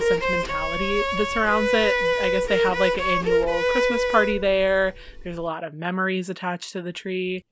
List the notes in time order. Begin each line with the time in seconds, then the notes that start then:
0.00 A#4
0.20 C5
0.48 C#5
1.47 B4
2.48 A#4
2.73 B4
2.98 C#5
3.25 A#4
3.47 B4